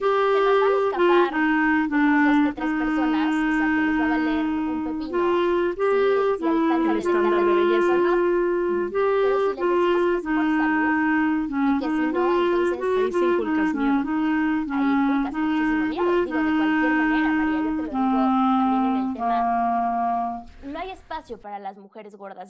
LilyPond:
\new Staff \with { instrumentName = "clarinet" } { \time 4/4 \tempo 4 = 94 g'4. f'8 dis'4 d'4 | dis'1 | f'4 g'4 e'4 f'4~ | f'2 g'4 f'4 |
dis'2 cis'8 dis'8 f'4 | fis'8 f'8 dis'8 cis'8 dis'4 cis'4 | dis'4 f'8 dis'2~ dis'8 | c'2 ais2 | }